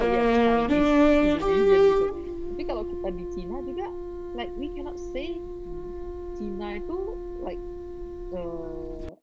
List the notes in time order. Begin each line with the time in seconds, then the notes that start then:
0.00 A#3
0.69 D4
1.40 G4
2.10 F4